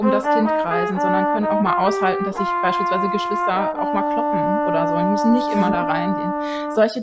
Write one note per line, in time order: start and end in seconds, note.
0.01 0.23 C4
0.23 0.44 D4
0.44 0.68 D#4
0.70 0.93 G#4
0.95 1.41 D4
1.41 1.65 D#4
1.65 1.85 F4
1.85 2.31 G4
2.37 3.54 F4
3.54 3.75 D#4
3.75 6.80 D4